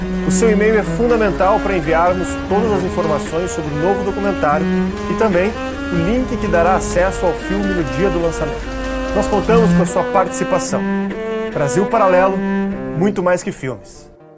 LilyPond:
\new Staff \with { instrumentName = "cello" } { \time 4/4 \tempo 4 = 146 fis2 e8 dis8 cis8 cis'8~ | cis'8 c'8 cis'4 fis8 cis8 gis4 | ais4 b4 cis'4 fis4 | gis4 ais8 c'8 cis'4 gis4~ |
gis4 ais4 dis'8 d'8 c'4 | ais4 c'2 f4 | b4 c'4 g4 a4 | b4 c'4 g4 c4 | }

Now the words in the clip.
O seu e-mail é fundamental para enviarmos todas as informações sobre o novo documentário e também o link que dará acesso ao filme no dia do lançamento. Nós contamos com a sua participação. Brasil Paralelo, muito mais que filmes.